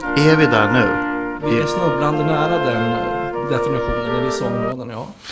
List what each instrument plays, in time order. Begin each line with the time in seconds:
0.00 bassoon A#2, clarinet D4, oboe F4, flute A#4
1.40 bassoon A#3, clarinet F4, oboe A#4, flute D5
2.08 bassoon A3, oboe C5, flute F5
3.31 bassoon A#3, oboe A#4, flute D5
4.03 bassoon A3, clarinet G4
4.39 bassoon G3, flute D#5